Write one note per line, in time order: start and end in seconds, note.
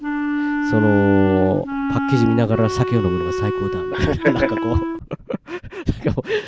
0.00 1.63 D4
1.63 2.46 C#4
2.48 4.14 F#4
4.17 4.99 E4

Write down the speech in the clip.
その、パッケージ見ながら酒を飲むのが最高だ、みたいな、 なんかこう、なんか